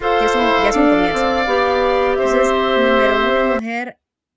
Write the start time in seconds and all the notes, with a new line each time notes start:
0.00 F4 A4 C5 F5
0.36 E4
0.72 D4 D5
1.13 C4
1.46 B3 G4
2.15 C4 C5 E5